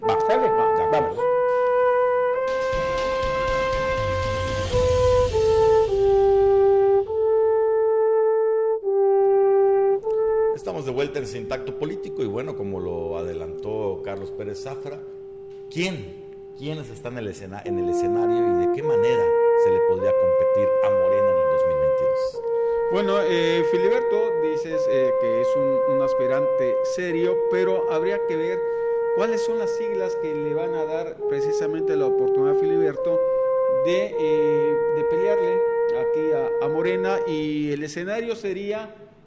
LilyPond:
\new Staff \with { instrumentName = "horn" } { \time 4/4 \tempo 4 = 51 a'4 b'4 c''2 | b'8 a'8 g'4 a'4. g'8~ | g'8 a'8 g'2.~ | g'2. f'4 |
ais'4 c''2 ais'4~ | ais'4 c''2 ais'4~ | ais'2~ ais'8 gis'8 g'4 | c''4 ais'2. | }